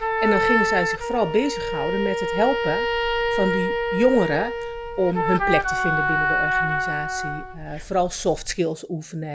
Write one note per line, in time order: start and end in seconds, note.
0.00 0.98 A4
0.99 5.14 A#4
5.14 5.38 A4
5.38 5.63 G4
5.63 7.58 F#4